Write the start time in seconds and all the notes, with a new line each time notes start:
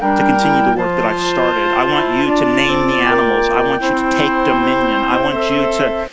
0.00 G3 D4 A#4 G5
0.39 E4
0.75 F3 F4 C5 A5
1.51 F4
1.90 E4
2.24 D4 D5
2.66 C4
3.03 A#3 G5
3.78 C4 E4 C5
5.31 A4 E5